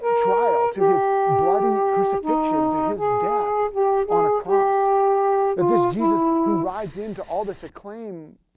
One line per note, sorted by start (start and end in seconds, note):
0.00 0.74 A#4
0.74 2.20 G4
2.20 2.94 D#4
2.96 3.70 G#4
3.70 4.05 G4
4.05 4.42 G#4
4.45 5.55 G4
5.55 5.92 F4
5.96 6.70 E4